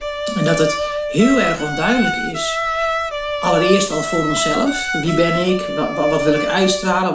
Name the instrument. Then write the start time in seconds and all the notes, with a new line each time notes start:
violin
0.00 D5
1.18 E5
1.58 F#5
2.34 E5
3.11 D5
3.91 E5
4.65 F#5
5.07 E5
5.47 D5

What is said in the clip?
En dat het heel erg onduidelijk is allereerst al voor onszelf. Wie ben ik? Wat, wat wil ik uitstralen?